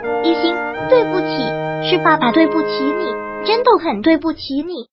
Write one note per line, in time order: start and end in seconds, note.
0.00 0.73 A#3
0.00 0.75 D4
0.00 2.20 A#4
0.00 0.73 F5
0.73 3.68 D#4
0.73 2.19 G5
0.80 2.22 D#3
2.20 3.68 G#3
2.20 3.66 G#4
2.20 3.68 C5